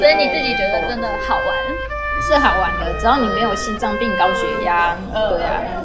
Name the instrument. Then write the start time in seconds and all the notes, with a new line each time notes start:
oboe
0.00 G5
0.96 C5
1.89 D5
2.85 D#5
3.81 C5